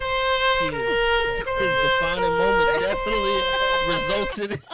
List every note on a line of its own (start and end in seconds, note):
0.00 0.72 C5
0.72 1.44 A#4
1.46 2.17 C5
2.17 2.88 A#4
2.88 4.33 C5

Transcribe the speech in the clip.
X. He is. That, uh, His defining moment definitely resulted